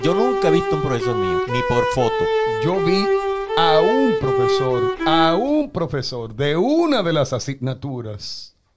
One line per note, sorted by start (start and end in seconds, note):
0.00 0.99 G4
1.00 1.48 F#4
1.48 1.97 B4
1.98 2.72 A4
2.74 3.48 G4
3.48 4.22 A4
4.22 4.71 G4
4.71 4.96 F#4
4.99 5.48 E4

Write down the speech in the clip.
Yo nunca he visto un profesor mío, ni por foto. Yo vi a un profesor, a un profesor de una de las asignaturas,